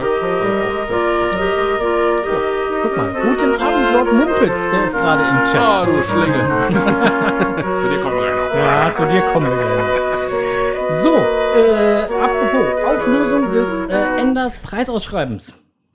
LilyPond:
<<
  \new Staff \with { instrumentName = "flute" } { \time 4/4 \tempo 4 = 134 dis''2 d''4 dis''4 | d''4 dis''2. | f''4 cis''8 dis''8 c''4 ais'4~ | ais'4 cis''4 c''4 cis''4~ |
cis''2 dis''4 e''4 | fis''4 dis''2 cis''4 | dis''2 e''4 fis''8 e''8 | dis''4 cis''2 b'4 | }
  \new Staff \with { instrumentName = "oboe" } { \time 4/4 ais'1~ | ais'2. a'8 ais'8 | c''4 ais'8 c''8 a'4 f'4~ | f'4 gis'8 ais'8 gis'8 fis'8 f'4~ |
f'4 ais'4 b'2 | cis''4 b'2 cis''4 | b'2. cis''4~ | cis''8 b'4. ais'4 fis'4 | }
  \new Staff \with { instrumentName = "clarinet" } { \time 4/4 g'2 f'4 g'4 | f'4 g'2 fis'4 | f'4. fis'8 f'8 dis'8 cis'4~ | cis'4 f'8 dis'4. cis'4~ |
cis'4 fis'2 gis'4 | fis'1~ | fis'2 gis'4 fis'4~ | fis'8 gis'16 a'16 gis'4 fis'8 e'8 dis'4 | }
  \new Staff \with { instrumentName = "bassoon" } { \time 4/4 dis8 f8 g8 gis8 ais4 fis8 gis8 | ais4 dis4 dis'8 cis'8 c'8 ais8 | a4 ais8 dis8 f4 ais,4~ | ais,4 f8 g8 gis8 a8 ais4~ |
ais4 fis4 b4 ais8 gis8 | ais4 b2 ais4 | b4 ais4 gis4 ais4 | b4 e4 fis4 b,4 | }
>>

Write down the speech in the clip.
Ne? Also auch das bitte beachten. Ja. Guck mal. Guten Abend, Lord Mumpitz. Der ist gerade im Chat. Ah, du Schlingel. Zu dir kommen wir gleich noch. Ja, zu dir kommen wir gleich noch. So, äh, apropos, Auflösung des äh, Enders Preisausschreibens